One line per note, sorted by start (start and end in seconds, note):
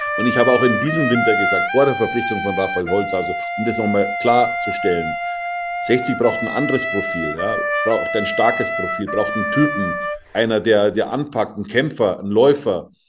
0.00 0.85 D5
0.86 1.14 D#5
1.14 1.68 F5
1.68 2.81 G5
2.86 6.22 F5
6.22 7.36 E5
7.37 7.90 D5
7.90 9.03 E5
9.07 10.20 D5